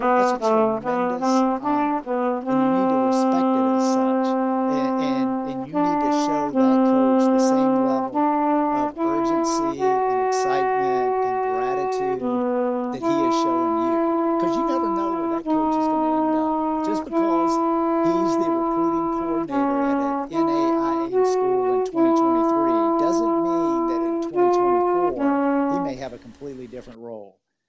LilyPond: \new Staff \with { instrumentName = "saxophone" } { \time 4/4 \tempo 4 = 74 b8 a8 b8 c'8 d'8 b8 c'4~ | c'2. d'4 | c'2 d'4 e'4 | fis'2. b4 |
e'2. dis'4~ | dis'4 e'2. | cis'4 e'4 fis'4 e'4~ | e'2 f'4 cis'4 | }